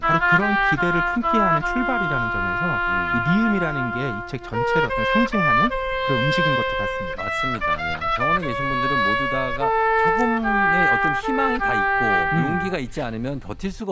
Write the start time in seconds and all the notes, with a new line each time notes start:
0.02 E4
0.19 F4
0.40 G4
0.77 F4
1.22 E4
1.60 F4
4.52 A#4
4.88 C5
5.31 D5
5.70 C5
7.17 E5
7.60 D5
7.77 F5
8.00 E5
8.19 D5
8.41 C#5
9.60 A4
10.43 G4
11.22 A4
11.59 G4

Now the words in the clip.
바로 그런 기대를 품게 하는 출발이라는 점에서 음. 이 미음이라는 게이책 전체를 어떤 상징하는 그런 음식인 것도 같습니다. 맞습니다. 예. 병원에 계신 분들은 모두 다가 조금의 어떤 희망이 다 있고 음. 용기가 있지 않으면 버틸 수가